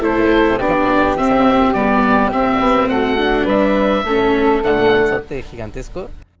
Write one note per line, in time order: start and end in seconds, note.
0.00 0.58 A3
0.00 0.58 E4
0.00 0.58 A4
0.00 0.59 C5
0.58 1.17 B3
0.58 1.17 D4
0.58 2.89 G4
0.58 1.16 D5
1.16 1.74 C4
1.16 1.73 E5
1.73 2.32 G3
1.73 2.31 B3
1.73 2.30 D5
2.31 3.17 C4
2.31 2.59 C4
2.31 2.88 E5
2.59 2.88 B3
2.88 3.46 A3
2.88 3.44 F#4
2.88 3.46 F#5
3.17 4.04 D4
3.44 4.03 G3
3.44 4.02 B4
3.44 4.63 E5
4.03 4.61 A3
4.03 4.62 C#4
4.03 5.22 A4
4.62 5.21 D3
4.62 5.20 A3
4.62 5.21 F#5